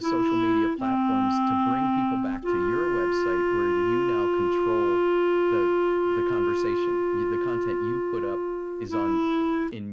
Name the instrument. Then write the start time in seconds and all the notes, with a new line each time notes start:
clarinet
0.00 E4
0.77 C4
2.42 F4
8.89 E4